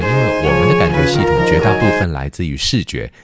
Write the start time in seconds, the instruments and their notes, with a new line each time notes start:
0.00 double bass G#3, horn D#4, viola C5, trumpet G#5
0.43 double bass F3, horn G#4, viola C#5
0.93 double bass C#3, horn F4, viola B4
1.14 double bass D#3, viola A#4, trumpet A#5
1.36 double bass F3, horn D#4
1.49 horn D4
1.58 double bass F#3, horn D#4, trumpet G#5
1.80 double bass G#3, viola C5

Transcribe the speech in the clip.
因为我们的感觉系统绝大部分来自于视觉。